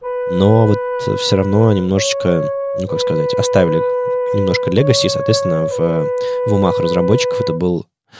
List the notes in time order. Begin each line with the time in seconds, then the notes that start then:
0.01 B4
1.92 C#5
2.87 B4
4.76 C#5
5.69 B4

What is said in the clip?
Но вот все равно немножечко, ну, как сказать, оставили немножко legacy, соответственно, в, в умах разработчиков это был